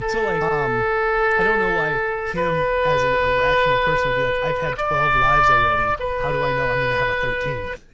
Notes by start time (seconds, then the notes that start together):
0.00 A4
2.35 B4
4.77 D5
5.99 B4